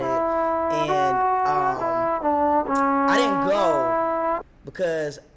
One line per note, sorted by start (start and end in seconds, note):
0.00 0.87 E4
0.87 1.76 F#4
1.79 2.21 E4
2.21 2.65 D4
2.67 3.53 C#4
3.53 4.42 E4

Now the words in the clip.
it. and um, I didn't go because